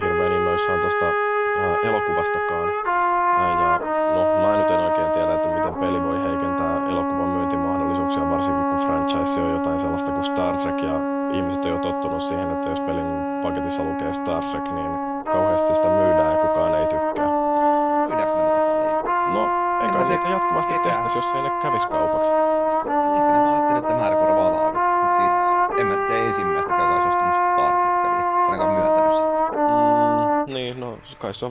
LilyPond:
\new Staff \with { instrumentName = "trombone" } { \time 4/4 \tempo 4 = 63 gis'2. f'4 | dis'2 cis'2~ | cis'1~ | cis'1 |
dis'2 d'4 dis'4 | f'2. dis'4 | d'4 dis'4 f'4 g'4 | f'2 dis'4 d'4 | }